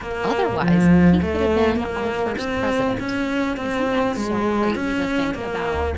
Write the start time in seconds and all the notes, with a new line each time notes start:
0.01 A#3
0.61 F3
1.22 A3
1.76 A#3
2.38 C4
2.99 C#4
3.56 C4
4.16 G#3
4.75 C#4
5.34 A#3